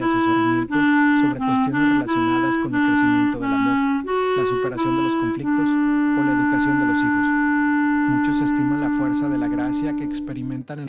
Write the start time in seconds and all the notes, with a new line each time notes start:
0.00 E4
0.68 D4
1.36 C4
1.70 D4
2.04 E4
2.69 D4
3.38 C#4
4.04 F#4
4.74 E4
5.39 D4